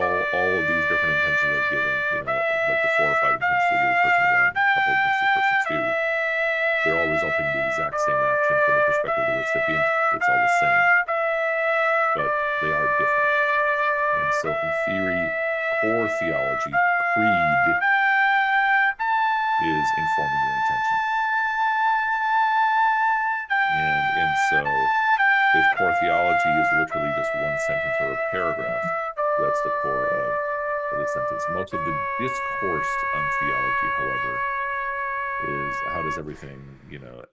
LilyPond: \new Staff \with { instrumentName = "trumpet" } { \time 4/4 \tempo 4 = 53 d''2 e''4 f''4 | g''4 e''2 d''4 | e''4 f''8. e''4 d''4~ d''16~ | d''8. e''2 f''4 g''16~ |
g''8. a''2.~ a''16~ | a''8. g''4 a''8 g''8 f''4 e''16~ | e''4.~ e''16 d''2~ d''16 | cis''1 | }